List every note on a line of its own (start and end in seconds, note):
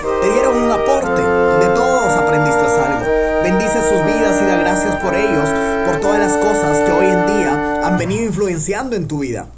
0.00 1.00 D#3
0.00 1.02 G4
0.00 0.53 C5
0.00 1.02 D#5
0.53 1.01 A#4
1.01 2.01 F3
1.01 2.02 C4
1.01 2.01 A4
1.01 3.00 F5
2.01 3.01 A#3
2.01 3.05 D4
2.01 4.99 A#4
3.00 4.00 D#3
3.00 5.00 D#4
3.00 6.00 G5
4.00 5.00 D4
4.99 6.02 C#4
4.99 6.00 E4
4.99 7.99 A4
6.01 8.01 D4
6.01 8.01 F#5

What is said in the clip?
te dieron un aporte. De todos aprendiste algo. Bendice sus vidas y da gracias por ellos, por todas las cosas que hoy en día han venido influenciando en tu vida.